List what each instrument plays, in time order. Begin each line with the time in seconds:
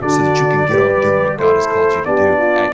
0.00 tuba D3, trombone D4, horn F#4, trumpet D5
0.69 tuba G3, trombone G4, horn B4
1.37 tuba A3, trombone E4, horn A4, trumpet C5
2.05 tuba B3, trombone D4, horn G4, trumpet D5
2.37 horn F4